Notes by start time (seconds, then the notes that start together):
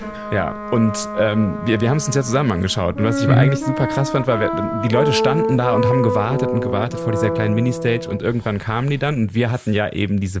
0.00 G#3
2.93 C#4
3.60 D#4
4.28 E4
4.90 A3
5.60 B3
6.24 B2
6.88 E3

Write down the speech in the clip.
Ja, und ähm, wir, wir haben es uns ja zusammen angeschaut. Und was ich aber mhm. eigentlich super krass fand, war, wir, die Leute standen da und haben gewartet und gewartet vor dieser kleinen Ministage und irgendwann kamen die dann und wir hatten ja eben diese